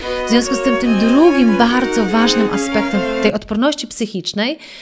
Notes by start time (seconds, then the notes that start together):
0.00 B3 F#4 B4 D#5
0.43 A#3 C#5
0.83 C4 D#5 G#5
1.22 C#4 F4 C#5
1.47 B4
1.67 D#4 F#4 A#4 F#5
2.07 C4 D#4 G#4
2.51 C#4 F5
2.70 A#4
2.90 A3 C4 C5